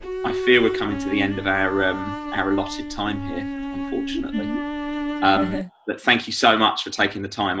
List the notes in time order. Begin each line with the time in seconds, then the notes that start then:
0.03 F#4
0.87 C#4
1.29 D4
3.03 C#4
4.32 D4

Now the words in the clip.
I fear we're coming to the end of our um, our allotted time here, unfortunately. Mm-hmm. Um, but thank you so much for taking the time.